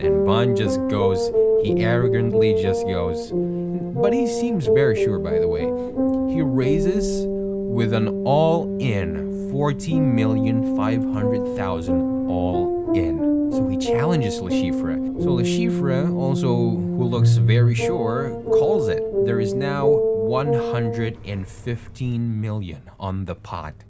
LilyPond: \new Staff \with { instrumentName = "tuba" } { \time 4/4 \tempo 4 = 91 g4 c'8 ais8 a8 f8 g8 a8 | ais4 f4 ais4 a8 g8 | a8 b8 c'4 g2~ | g2. c'4~ |
c'4 b4 c'4 f'8 e'8 | d'8 c'8 ais4 c'4 f4~ | f2 ais,4 ais4 | a4 g4 a4 ais4 | }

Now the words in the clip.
And Bond just goes, he arrogantly just goes, but he seems very sure, by the way. He raises with an all in 14,500,000 all in. So he challenges Le Chiffre. So Le Chiffre, also who looks very sure, calls it. There is now 115 million on the pot.